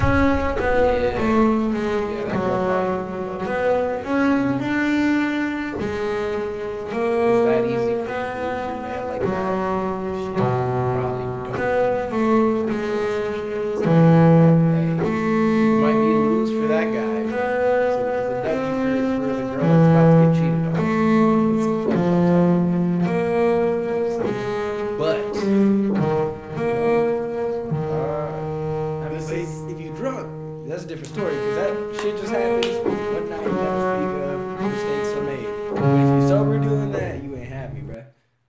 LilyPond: \new Staff \with { instrumentName = "double bass" } { \time 4/4 \tempo 4 = 52 cis'8 b8 a8 gis8 fis4 b8 cis'8 | d'4 gis4 ais4 b4 | fis4 b,4 b8 a8 gis4 | e4 a2 b4 |
c'4 e4 a4 f4 | ais4 gis4 g8 dis8 ais4 | dis2. gis4 | ais8 gis8 fis4 gis4 cis4 | }